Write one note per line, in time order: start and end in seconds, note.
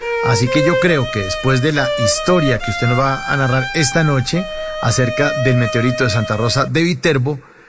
0.00 0.43 A#4
0.45 0.85 C5
0.85 1.71 D#5
1.74 2.14 D5
2.14 2.57 D#5
2.60 3.03 F5
3.04 4.33 G5
4.33 6.68 D#5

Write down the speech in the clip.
Así que yo creo que después de la historia que usted nos va a narrar esta noche acerca del meteorito de Santa Rosa de Viterbo,